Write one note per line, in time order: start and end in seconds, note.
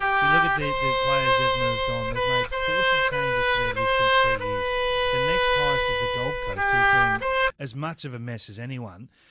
0.00 0.60 G4
0.60 2.14 C5
2.14 2.46 B4
2.51 3.11 C5
3.11 3.74 B4
3.75 4.38 C5
4.39 6.56 B4
6.56 7.18 G4
7.20 7.50 C5